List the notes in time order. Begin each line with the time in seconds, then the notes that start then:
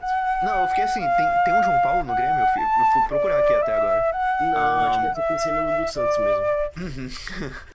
0.00 F#5
0.99 F5
2.05 F#5
2.56 A5
3.11 D5
3.62 E5
4.11 F#5
5.14 E5
5.95 D5